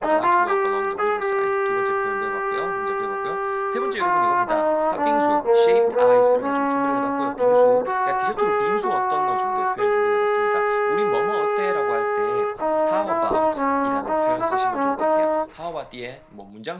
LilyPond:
\new Staff \with { instrumentName = "trombone" } { \time 4/4 \tempo 4 = 124 dis'8 f'8 g'4 gis'8 g'4.~ | g'1~ | g'16 f'4 dis'4 d'4 ais8.~ | ais16 b4 cis'2 b8.~ |
b16 fis'4 gis'4 fis'4.~ fis'16~ | fis'16 gis'2.~ gis'8.~ | gis'2 dis'4 e'8 dis'8 | cis'4 dis'8. e'16 fis'8 cis'8 dis'4 | }